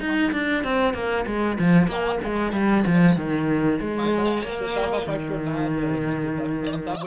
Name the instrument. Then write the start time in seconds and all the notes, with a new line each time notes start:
cello
0.00 D#4
0.32 D4
0.63 C4
0.93 A#3
1.26 G#3
1.58 F3
1.87 A#3
2.23 G#3
2.52 G3
2.86 F3
3.16 D#3
3.80 G#3
4.43 A#3
5.06 D#3